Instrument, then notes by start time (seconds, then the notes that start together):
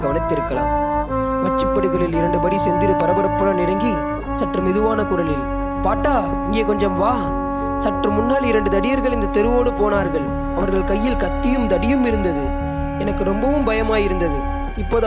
trombone
0.00 E4
0.54 D4
1.06 C4
2.11 D4
4.24 C#4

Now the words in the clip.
கவனித்திருக்கலாம். மச்சுப்படுகளில் இரண்டு படி செந்திரு பரபரப்புடன் இறங்கி சற்று மெதுவான குரலில் பாட்டா இங்கே கொஞ்சம் வா. சற்று முன்னால் இரண்டு தடியர்கள் இந்த தெருவோடு போனார்கள். அவர்கள் கையில் கத்தியும் தடியும் இருந்தது. எனக்கு ரொம்பவும் பயமாயிருந்தது. இப்போது